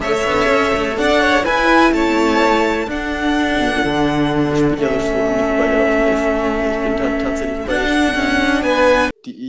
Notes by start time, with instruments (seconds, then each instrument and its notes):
0.00 cello A3, viola A4, violin C#5 E5
0.24 cello B3
0.48 cello C#4
0.73 cello A3
0.97 cello D4, violin D5 F#5
1.21 violin C#5
1.44 viola E4, cello E4, violin B4 G#5
1.92 cello A3, violin C#5 A5
2.87 cello D4, viola D4, violin A4 F#5
3.83 cello D3
4.77 cello A3, viola C#4, violin E5
7.68 cello D4, viola D4, violin F#5
8.14 cello C#4
8.62 cello B3, violin B4 G#5